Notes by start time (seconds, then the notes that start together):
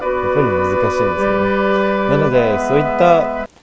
0.00 B3 F#4 B4 D5
1.15 G3 G4
2.31 G#3 B3 E5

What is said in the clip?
やっぱり難しいんですよね。なのでそういった